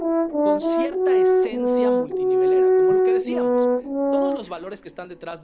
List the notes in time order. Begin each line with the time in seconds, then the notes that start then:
0.00 E4
0.32 D4
0.60 E4
0.91 F#4
1.50 B3
2.09 F#4
3.24 B3
3.83 C#4